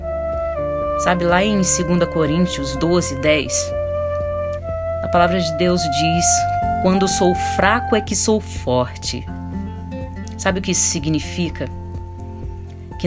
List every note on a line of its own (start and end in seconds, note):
0.00 0.55 E5
0.55 1.12 D5
1.12 3.43 C5
3.44 4.59 D5
4.60 5.72 E5
5.72 6.88 F5
6.91 8.05 G5
8.05 12.66 A5